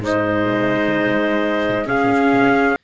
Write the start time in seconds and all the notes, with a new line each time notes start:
0.00 G#3 D#4 C5 D#5
1.85 C#4 G#4 F5